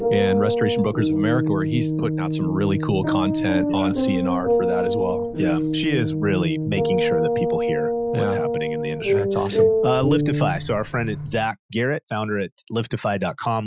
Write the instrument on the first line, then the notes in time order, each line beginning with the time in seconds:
tuba
0.00 A#3
0.92 D#3
3.03 D#4
3.47 D4
3.95 C4
4.44 A#3
5.33 D#3
6.75 A#3
9.04 G3
9.54 A3
10.02 D3